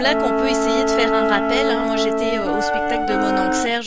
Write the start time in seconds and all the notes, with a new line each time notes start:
0.00 A3 C#4 A4 E5
2.43 D4 F#5
3.06 C4 D#4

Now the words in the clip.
là qu'on peut essayer de faire un rappel. Hein. Moi, j'étais au spectacle de mon oncle Serge